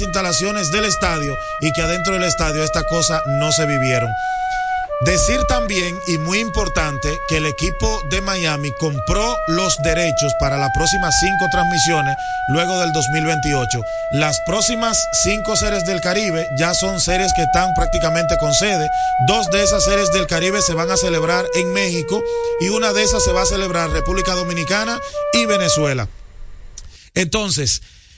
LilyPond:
\new Staff \with { instrumentName = "flute" } { \time 4/4 \tempo 4 = 74 dis''2 e''4 dis''4 | e''4 fis''4 d''4 cis''4~ | cis''2. dis''4 | e''4 g''2 fis''4~ |
fis''4 e''2.~ | e''4 fis''4 e''4 fis''4 | d''4 cis''8 b'4. ais'4 | b'4 cis''2 d''4 | }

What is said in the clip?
instalaciones del estadio y que adentro del estadio esta cosa no se vivieron. Decir también, y muy importante, que el equipo de Miami compró los derechos para las próximas cinco transmisiones luego del 2028. Las próximas cinco series del Caribe ya son series que están prácticamente con sede. Dos de esas series del Caribe se van a celebrar en México y una de esas se va a celebrar República Dominicana y Venezuela. Entonces,